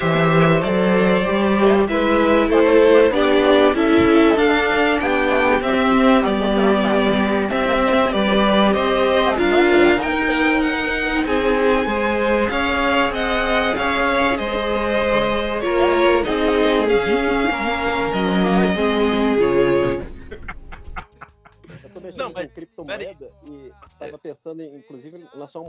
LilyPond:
<<
  \new Staff \with { instrumentName = "violin" } { \time 4/4 \tempo 4 = 96 e''4 d''2 e''4 | c''4 d''4 e''4 f''4 | g''4 e''4 d''2 | e''4 d''4 dis''4 f''4 |
g''4 fis''4 gis''2 | f''4 fis''4 f''4 dis''4~ | dis''4 cis''4 dis''4 f''4~ | f''4 dis''2 cis''4 | }
  \new Staff \with { instrumentName = "violin" } { \time 4/4 c''2. b'4 | a'4 g'4 a'2 | g'1~ | g'4 b'4 c''4 ais'4~ |
ais'2 gis'4 c''4 | cis''4 dis''4 cis''4 c''4~ | c''4 ais'4 gis'2 | ais'2 gis'2 | }
  \new Staff \with { instrumentName = "viola" } { \time 4/4 g'4 a'4 g'4 e'4~ | e'4 d'4 e'4 d'4~ | d'4 c'4 b2 | c'4 g'2 f'4 |
dis'2. gis'4~ | gis'1~ | gis'4 f'4 dis'4 cis'4~ | cis'2 c'4 f'4 | }
  \new Staff \with { instrumentName = "cello" } { \time 4/4 e4 fis4 g4 gis4 | a4 b4 cis'4 d'4 | b4 c'4 g2 | c'4 g4 c'4 d'4 |
dis'2 c'4 gis4 | cis'4 c'4 cis'4 gis4~ | gis4 ais4 c'4 cis'4 | ais4 fis4 gis4 cis4 | }
>>